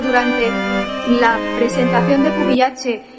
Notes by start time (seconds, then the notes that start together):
0.00 B3 D4 D5 G5
0.42 G3 C4 F5
0.64 B3
0.84 C4 D#5
1.29 G#3 D#4 C5
1.70 F3 G#4 D5
2.15 G3 G4 B4
2.35 F4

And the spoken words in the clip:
durante la presentación de Pubillache